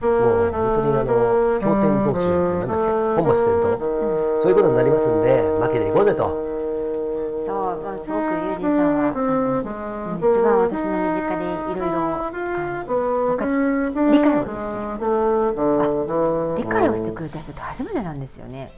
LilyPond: \new Staff \with { instrumentName = "bassoon" } { \time 4/4 \tempo 4 = 112 ais4 a4 ais4 g4 | f4 a4 ais4 dis4~ | dis1~ | dis2. dis'4 |
d'4 c'4 gis4 ais4 | dis'2 e'4 f'4 | b4 cis'4 d'4 gis4 | a4 d4 e4 a,4 | }